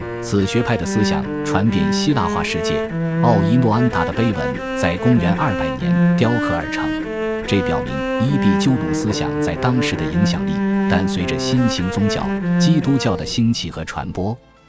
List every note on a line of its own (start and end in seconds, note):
0.00 0.39 A#2
0.41 0.82 A#3
0.82 1.24 G3
1.24 1.66 D3
1.68 2.10 G3
2.10 2.48 G#3
2.48 2.89 A3
2.90 3.72 E3
3.73 3.91 A3
3.91 4.11 B3
4.15 4.34 C4
4.34 4.54 B3
4.57 4.97 C4
4.97 5.16 A3
5.16 5.36 F3
5.37 5.79 C4
5.80 6.21 F3
6.21 6.61 D4
6.61 7.02 D#4
7.03 7.44 A3
7.45 7.87 B3
7.88 8.28 C4
8.28 8.66 G3
8.66 9.07 D#3
9.12 9.54 D3
9.54 9.73 C3
9.73 9.93 D3
9.95 10.13 D#3
10.13 10.33 F3
10.36 11.18 G3
11.18 11.57 C3
11.57 11.78 C4
11.79 11.99 A#3
11.99 12.20 A3
12.21 12.41 G3
12.41 12.82 F3
12.84 13.25 A#3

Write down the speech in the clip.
此学派的思想传遍希腊化世界。奥伊诺安达的碑文在公元二百年雕刻而成。这表明伊壁鸠鲁思想在当时的影响力，但随着新型宗教基督教的兴起和传播，